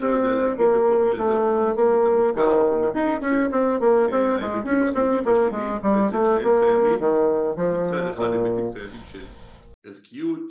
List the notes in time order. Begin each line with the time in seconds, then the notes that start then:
0.00 C4
0.57 A#3
1.17 A3
1.76 A#3
2.35 D#3
2.94 D#4
3.20 C#4
3.51 C4
3.80 A#3
4.11 C4
4.40 G#3
4.64 C#4
4.94 C4
5.25 A#3
5.50 G#3
5.82 G3
6.11 A3
6.43 A#3
6.99 D#3
7.56 F3
8.15 A#2